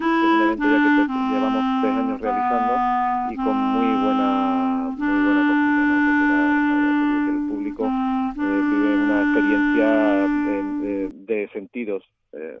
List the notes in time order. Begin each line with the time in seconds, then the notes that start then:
0.00 E4
0.57 D4
1.07 C4
2.22 B3
3.34 C4
4.97 D4
7.78 C4
8.35 D4